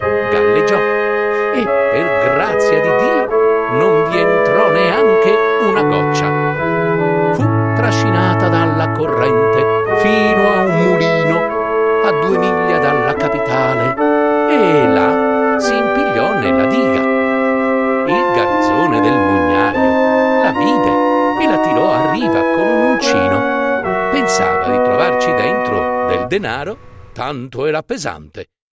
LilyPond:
<<
  \new Staff \with { instrumentName = "trumpet" } { \time 4/4 \tempo 4 = 73 dis''2 e''4 dis''4 | cis''4 d''4 cis''4 b'4~ | b'4 a'2 cis''4 | dis''4 e''4 cis''4 d''4 |
e''4 fis''2 g''4 | e''2 a''4 gis''4 | a''4 ais''2 gis''4 | fis''4 e''4 dis''2 | }
  \new Staff \with { instrumentName = "horn" } { \time 4/4 c''2 cis''4 b'4 | a'4 b'4 a'2 | gis'4 e'2 a'4~ | a'4 b'4 a'2~ |
a'4 d''2. | c''2. b'4 | c''4 b'4 dis''4 b'4 | cis''4 ais'4 b'2 | }
  \new Staff \with { instrumentName = "trombone" } { \time 4/4 gis'2.~ gis'8 fis'8 | e'2. fis'4 | e'8 d'8 cis'2 e'4 | fis'4 e'2 fis'4 |
e'4 a'2 g'4~ | g'2 f'2 | dis'4 f'4 fis'4 e'8 dis'8 | cis'4 fis'2. | }
  \new Staff \with { instrumentName = "tuba" } { \time 4/4 gis2 cis'4 gis4 | a4 gis4 a4 d4 | e4 a,2 a4 | gis8 fis8 gis4 a4 b4 |
cis'4 d'4 c'4 b4 | c'2 f'8 dis'8 d'4 | c'4 d'4 dis'4 e'4 | ais4 fis4 b2 | }
>>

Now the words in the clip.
galleggiò e per grazia di Dio non vi entrò neanche una goccia. Fu trascinata dalla corrente fino a un mulino a due miglia dalla capitale e là si impigliò nella diga. Il garzone del mugnaio la vide e la tirò a riva con un uncino. Pensava di trovarci dentro del denaro, tanto era pesante,